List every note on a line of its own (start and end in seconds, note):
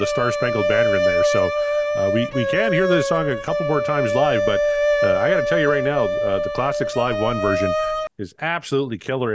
0.00 2.31 D5
2.32 3.47 C#5
3.47 6.92 D5
6.92 8.07 D#5